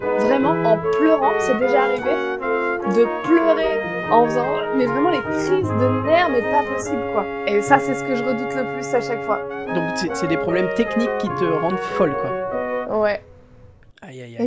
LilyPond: <<
  \new Staff \with { instrumentName = "trumpet" } { \time 4/4 \tempo 4 = 149 b'2 cis''4 dis''4 | f''4 fis''4 f''4 cis''4~ | cis''4 dis''4. cis''8 c''8 ais'8~ | ais'2 gis'4 dis''4~ |
dis''4 f''2.~ | f''2.~ f''8 fis''8 | gis''4 fis''8 f''8 dis''2 | cis''2. dis''4 | }
  \new Staff \with { instrumentName = "horn" } { \time 4/4 dis'4 gis'4 a'2 | gis'4 fis'4 f'2 | ais'2 gis'8 g'8 gis'4~ | gis'4 g'4 dis'4 gis'4~ |
gis'1~ | gis'1~ | gis'4 cis''2 c''4 | gis'4 ais'8 b'8 cis''4. b'8 | }
  \new Staff \with { instrumentName = "trombone" } { \time 4/4 b4 e'2 fis'4 | b4 cis'4 c'4 cis'8 dis'8 | f'4 ais4 dis'2 | f'4 dis'8 cis'8 c'4. cis'8 |
dis'8 c'8 cis'2.~ | cis'1 | dis'4 cis'4 ais'4 gis'8 fis'8 | f'4 fis'2. | }
  \new Staff \with { instrumentName = "tuba" } { \time 4/4 gis4 e4 a4 gis8 fis8 | gis4 ais4 a4 ais4~ | ais8 gis8 g8 f8 dis4 gis4 | cis4 dis4 gis,4 gis8 ais8 |
c'8 gis8 cis'2 cis4~ | cis2. cis'4 | c'4 ais8 gis8 fis4 gis4 | cis4 fis8 gis8 ais8 fis8 b4 | }
>>